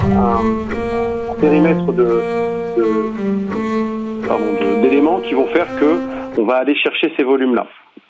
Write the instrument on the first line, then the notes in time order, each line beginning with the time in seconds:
double bass
0.00 G3
0.35 A3
0.72 A#3
1.40 F3
2.11 A#3
2.82 A3
3.16 G3
3.53 A3
4.25 A#3
5.64 C4